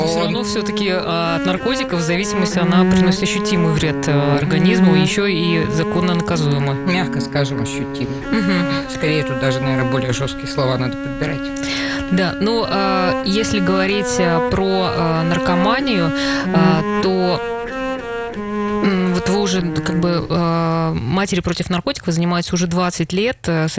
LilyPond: \new Staff \with { instrumentName = "cello" } { \time 4/4 \tempo 4 = 95 gis2 cis'8 c'8 ais8 gis8 | fis4 gis4 cis4 fis4 | gis2 cis2~ | cis4 cis'4 c'2 |
cis'1 | c'4 cis'4 b4 ais4 | c'4 cis'4 fis8 gis8 ais4 | c'8 ais8 gis4 ais4 dis4 | }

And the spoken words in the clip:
Но все равно все-таки а, от наркотиков зависимость, она приносит ощутимый вред mm. организму, еще и законно наказуемый. Мягко скажем, ощутимый. Mm-hmm. Скорее тут даже, наверное, более жесткие слова надо подбирать. Да, ну, а, если говорить про наркоманию, то вот вы уже как бы э, матери против наркотиков занимаетесь уже 20 лет э, с